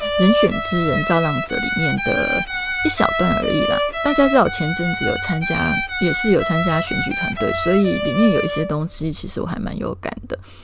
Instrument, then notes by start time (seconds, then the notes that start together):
violin
0.00 D5
0.51 E5
1.49 F#5
1.97 G5
2.46 F#5
2.96 E5
3.42 D5
3.92 E5
4.45 F#5
5.40 G5
5.88 F#5
6.39 E5
6.86 F#5
7.10 G5
7.35 E5
7.84 D5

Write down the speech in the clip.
《人选之人造浪者》里面的一小段而已啦。大家知道，前阵子有参加，也是有参加选举团队，所以里面有一些东西，其实我还蛮有感的。